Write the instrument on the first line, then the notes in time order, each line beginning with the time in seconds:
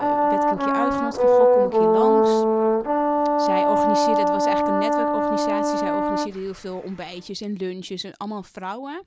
trombone
0.00 D4
0.56 C#4
1.14 B3
1.69 A3
2.84 D4